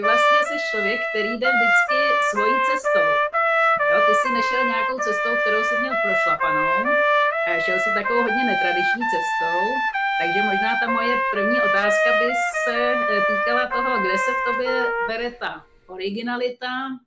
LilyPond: \new Staff \with { instrumentName = "trumpet" } { \time 4/4 \tempo 4 = 127 d''4 e''2 f''4 | d''4 c''4 d''4 e''4 | d''4 c''4. d''4.~ | d''8 e''4 c''4 d''4 e''8~ |
e''4 c''8 g''4. a''4~ | a''4 g''2 c''4 | d''4 dis''4 f''8 dis''8 d''4~ | d''4 c''2 ais'4 | }